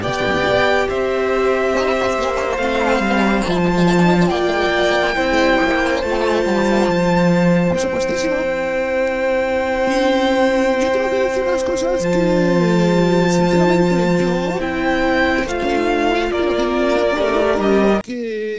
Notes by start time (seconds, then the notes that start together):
0.00 B3 G4 D5 G5
0.88 C4 C5 E5
2.17 A#3
2.56 A3 C4 F5
2.99 G3
3.46 F3 F4 A5
4.29 A#3 D5 G5
5.15 C4 E4 C5
5.61 A#3
6.01 A3 F4 A5
6.45 G3
6.87 F3
7.73 C4 E4 G5
11.99 F3 F4 A5
14.59 C4 E4 G5
15.44 A3 F4 F5
16.31 A#3 A#4 D5
17.14 A3 G4
17.58 G3 D#5